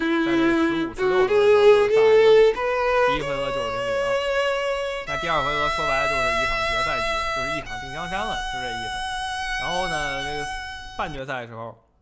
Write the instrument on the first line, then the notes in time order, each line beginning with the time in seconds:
violin
0.00 E4
0.98 F#4
1.28 G#4
1.89 A4
2.55 B4
3.20 C#5
5.06 E5
7.66 F#5